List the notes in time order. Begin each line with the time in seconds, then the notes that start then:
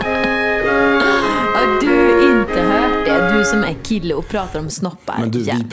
0.00 C4 G#4 D#5 G#5
0.64 C#4 F5
0.94 C#5
1.21 G#3 C5 D#5
1.55 F#4
1.84 A#3 F4 A#4 C#5
2.46 C4 D#4 G#4 D#5
3.04 C#4 F5